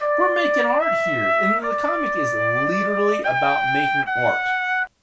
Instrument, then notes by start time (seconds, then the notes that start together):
trumpet
0.00 D5
0.80 E5
1.62 D5
3.24 G5
4.06 F#5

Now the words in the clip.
we're making art here. And the comic is literally about making art.